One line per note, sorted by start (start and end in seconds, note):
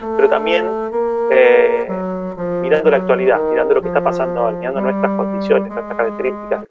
0.00 0.91 A3
0.91 1.86 A#3
1.87 2.35 F#3
2.36 2.83 F3
2.83 3.30 F#3
3.32 3.79 D#3
3.81 4.74 F3
4.74 5.68 G3
5.68 6.63 G#3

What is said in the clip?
pero también eh, mirando la actualidad, mirando lo que está pasando ahora, mirando nuestras condiciones, nuestras características del